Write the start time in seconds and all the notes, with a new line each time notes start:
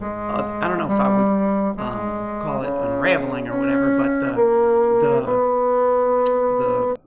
0.00 G#3
0.87 G3
1.77 G#3
2.60 C#3
3.47 C#4
4.35 A#3
5.25 B3